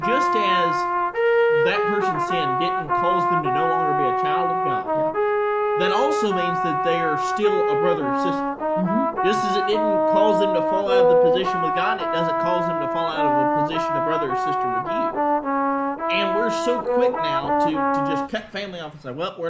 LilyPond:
\new Staff \with { instrumentName = "trombone" } { \time 4/4 \tempo 4 = 105 f'2 ais'4 gis'8 fis'16 f'16 | fis'4 f'4 fis'2~ | fis'8 dis'8 gis'2 fis'4~ | fis'4 gis'4 cis'4 dis'8 e'8 |
fis'4 dis'2 b4 | fis'4 e'2 d'4 | e'4 fis'4 e'8 d'8 cis'4 | e'4. b8 e'8 d'8 cis'4 | }